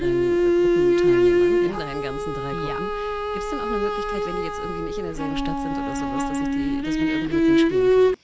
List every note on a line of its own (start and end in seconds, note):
0.00 1.71 F4
1.73 5.15 G#4
5.16 6.83 C#4
6.83 7.26 D#4
7.31 7.70 E4
7.70 8.13 F#4